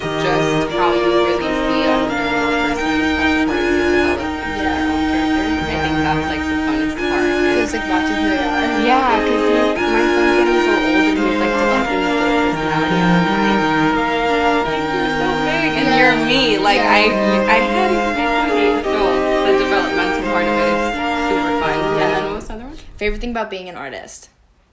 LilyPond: <<
  \new Staff \with { instrumentName = "violin" } { \time 4/4 \tempo 4 = 86 dis''4 d''4 dis''4 f''4 | g''4 gis''4 g''2~ | g''2 gis''4 g''4~ | g''4 dis''4 gis''4 g''4 |
f''2 g''2 | f''4 g''2. | dis''4 f''2 dis''4 | g''4 f''2 dis''4 | }
  \new Staff \with { instrumentName = "violin" } { \time 4/4 ais'1~ | ais'1~ | ais'1~ | ais'4 gis'4 ais'2 |
c''4 ais'2.~ | ais'1 | c''2 ais'8 gis'8 g'4~ | g'4 c''4 ais'2 | }
  \new Staff \with { instrumentName = "viola" } { \time 4/4 g'4 f'4 dis'4 d'4 | dis'4 f'4 dis'2~ | dis'2 f'4 dis'4 | d'4 dis'4 f'4. dis'8~ |
dis'8 d'16 c'16 d'4 dis'2~ | dis'8 d'8 dis'2.~ | dis'2 d'4 dis'4~ | dis'2 d'4 g'4 | }
  \new Staff \with { instrumentName = "cello" } { \time 4/4 dis4 ais4 c'4 ais4 | dis'4 d'4 dis'2 | dis4 dis'4 d'4 dis'4 | ais4 c'4 d'4 dis'4 |
gis4 ais4 dis8 f8 g8 dis8 | ais4 dis2. | gis8 g8 gis4 ais4 c'4~ | c'8 ais8 gis4 ais4 dis4 | }
>>